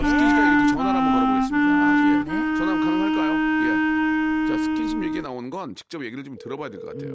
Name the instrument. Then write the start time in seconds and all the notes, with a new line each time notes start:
clarinet
0.01 D4
0.76 C4
1.49 D4
2.25 D#4